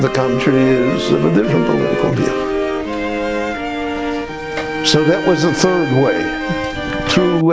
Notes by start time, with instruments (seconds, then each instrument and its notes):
0.00 cello C4, viola G4, violin C5 D#5
0.39 cello A#3
0.74 cello A3, viola F4
1.42 cello A#3, violin A#4 D5
1.76 cello B3, violin G#4
2.13 cello C4, viola D#4, violin G4 D#5
2.49 cello A#3
2.84 cello G#3, violin C5 F5
3.54 cello A#3, viola D4, violin A#4
4.26 cello D#3, viola D#4, violin G5
6.02 cello D#4
6.38 violin C5
6.73 cello B3, viola D4, violin D5